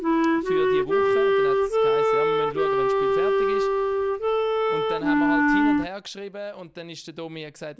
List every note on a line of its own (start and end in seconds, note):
0.00 0.42 E4
0.42 0.83 F#4
0.87 1.69 G4
1.69 2.52 A4
2.54 4.19 G4
4.19 5.01 A4
5.01 5.84 D4